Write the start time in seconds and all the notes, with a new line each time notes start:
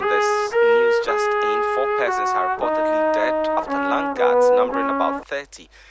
0.00 G#4
0.51 A#4
1.07 G#4
2.06 F#4
2.61 D#4
3.66 C#4
4.16 B3
4.70 C#4